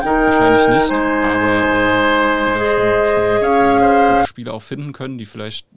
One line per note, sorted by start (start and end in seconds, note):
0.00 0.88 D#3
0.00 2.56 D#4
0.00 0.88 A#4
0.00 0.85 G5
0.88 3.40 G#3
0.88 3.40 C5
0.88 2.57 G#5
2.56 4.25 G#4
2.56 3.42 D#5
3.40 4.25 C#4
3.40 3.80 C#5
3.40 4.25 F5
3.80 4.23 C5